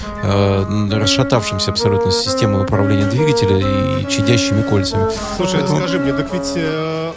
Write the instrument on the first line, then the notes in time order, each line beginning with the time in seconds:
bassoon
0.01 G#3
0.87 C#4
1.34 G#3
1.78 A#3
2.25 C4
2.70 C#4
3.16 A#3
3.59 C4
4.01 C#4
4.90 A3
5.15 G#3
5.37 F#3
5.81 C#4
6.27 C#3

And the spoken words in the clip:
э, расшатавшимся абсолютно системой управления двигателя и чадящими кольцами. Слушай, Поэтому... скажи мне, так ведь э,